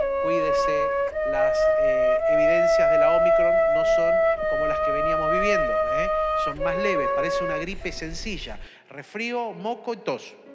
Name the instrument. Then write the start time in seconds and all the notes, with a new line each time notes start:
flute
0.00 C#5
1.11 D#5
2.18 E5
4.36 D#5
6.58 C#5